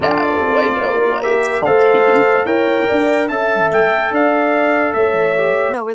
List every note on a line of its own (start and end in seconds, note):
0.00 0.40 D4
0.00 1.23 F4
0.00 0.80 A4
0.00 1.22 D5
0.40 0.79 C4
0.79 1.62 A#3
0.79 1.64 A#4
1.22 1.64 G4
1.22 1.63 E5
1.64 2.45 A3
1.64 2.46 A4
1.64 2.45 C5
1.64 2.45 F5
2.45 2.86 E4
2.45 3.28 A#4
2.45 2.86 C#5
2.45 3.28 G5
2.86 3.30 D4
2.86 3.27 D5
3.28 3.70 C#4
3.28 5.36 A4
3.28 4.11 E5
3.28 3.69 A5
3.70 4.10 A3
3.70 4.13 G5
4.10 4.93 D4
4.10 4.95 D5
4.10 4.93 F5
4.93 5.74 A3
4.93 5.74 C#5
4.93 5.74 E5
5.37 5.74 G4